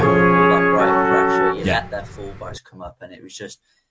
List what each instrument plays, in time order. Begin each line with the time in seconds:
0.00 double bass F3, trombone C#4, trumpet G#4 C#5
0.77 double bass F#3, trumpet F#4 A4